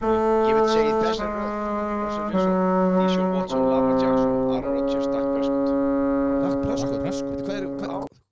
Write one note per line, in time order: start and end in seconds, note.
0.01 1.16 A3
1.17 2.32 G#3
2.32 3.47 F#3
3.48 4.60 C3
4.60 8.06 C#3